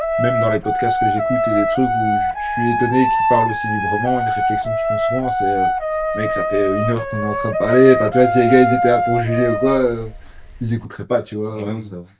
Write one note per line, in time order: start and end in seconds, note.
0.00 0.58 E5
0.63 1.18 F#5
1.18 1.74 E5
1.74 2.32 F#5
2.34 2.91 G#5
2.91 3.47 A5
3.47 4.05 G#5
4.05 4.63 F#5
4.63 5.21 E5
5.22 5.79 F#5
5.79 6.95 D#5
6.96 7.52 C#5
7.52 8.10 D#5
8.11 9.25 F5
9.25 9.83 D#5